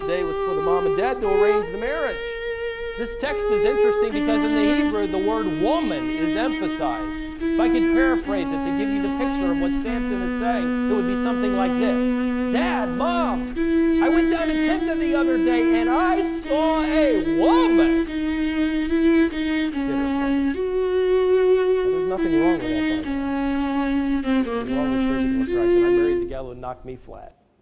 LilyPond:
\new Staff \with { instrumentName = "viola" } { \time 4/4 \tempo 4 = 73 g'4. gis'8 ais'2 | gis'4 d'4 dis'2~ | dis'4 e'4 cis'2 | b1~ |
b8 e'4 dis'8 e'2 | dis'4 e'4 dis'4 e'8 dis'8 | cis'4 fis'2 e'8 dis'8 | cis'4. c'16 ais16 c'4 f'4 | }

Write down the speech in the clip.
day was for the mom and dad to arrange the marriage. This text is interesting because in the Hebrew, the word woman is emphasized. If I could paraphrase it to give you the picture of what Samson is saying, it would be something like this Dad, Mom, I went down to Timnah the other day and I saw a woman. Get her for me. Now, there's nothing wrong with that, by the way. Nothing wrong with physical attraction. I married the gal who knocked me flat.